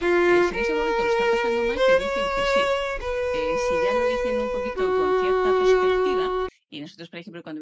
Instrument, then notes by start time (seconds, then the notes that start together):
violin
0.01 F4
0.53 A#4
1.76 C5
1.99 C#5
3.00 B4
4.75 F#4